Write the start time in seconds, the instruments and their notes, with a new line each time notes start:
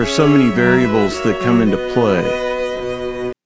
0.00 cello C#4, viola G#4, violin C#5 E5
0.52 cello F#3, viola F#4, violin A#4
0.82 cello G#3, violin B4
1.12 cello A#3, violin C#5
1.40 cello F#3
1.63 cello B3, violin B4 D#5
2.79 cello B2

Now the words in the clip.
are so many variables that come into play.